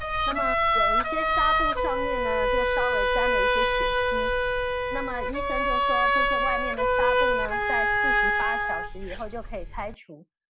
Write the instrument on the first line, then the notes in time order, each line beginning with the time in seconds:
oboe
0.00 D#5
0.34 E5
1.04 D#5
1.75 B4
5.33 C#5
6.77 B4
7.49 G#4